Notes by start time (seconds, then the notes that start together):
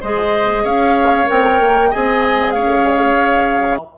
0.00 G#3 G#4 C5 D#5
0.63 C#4 C#5 F5
1.25 C4 A#4 G5
1.60 A#3
1.90 C4 G#4 D#5 G#5
2.51 C#4 C#5 F5